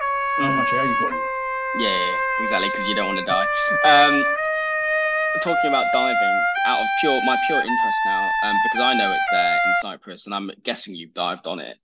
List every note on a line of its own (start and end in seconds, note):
0.00 1.09 C#5
1.10 3.28 C5
3.28 4.36 D5
4.36 5.45 D#5
5.46 6.55 F5
6.55 7.64 G5
7.67 8.75 A5
8.75 9.27 G5
9.27 9.82 F5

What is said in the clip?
how mm. much air you got left. Yeah, exactly, because you don't want to die. Um, talking about diving, out of pure my pure interest now, um, because I know it's there in Cyprus, and I'm guessing you've dived on it.